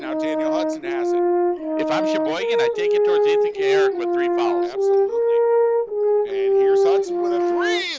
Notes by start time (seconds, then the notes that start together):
0.00 D#4
0.82 F4
1.57 D#4
2.38 A#4
2.73 G#4
3.54 G4
3.92 F4
4.73 G4
5.08 A#4
5.87 G#4
6.27 G4
7.04 F4